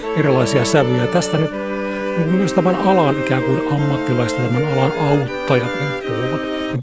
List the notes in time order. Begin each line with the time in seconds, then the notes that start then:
0.00 A3 E4 A4 C#5
0.38 G3
0.77 F#3 D4 D5
1.49 G3 G4 B4
2.24 C4 D#4 C5
3.39 A#3
3.75 A3 C5 F5
4.50 A#3 D4 A#4
4.91 G#4
5.26 B3 G4 G5
5.63 F5
6.00 C4 D#4 D#5